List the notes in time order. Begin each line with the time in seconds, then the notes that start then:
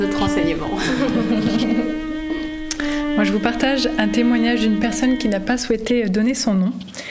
0.00 D4
0.60 D#4
2.79 D4
3.34 D#4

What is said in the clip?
autre enseignement. Moi, je vous partage un témoignage d'une personne qui n'a pas souhaité donner son nom.